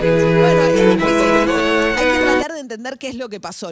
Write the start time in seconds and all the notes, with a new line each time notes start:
0.00 E3 E4 G#4 B4
0.73 F#3 A4
0.99 G#3 B4 E5
1.46 A3 C#5 F#5
1.94 B3 D#4 B4
2.19 F#4